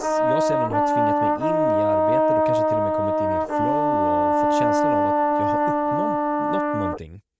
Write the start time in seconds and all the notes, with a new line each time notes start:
0.00 D#4
0.72 D4
1.39 D#4
3.48 D4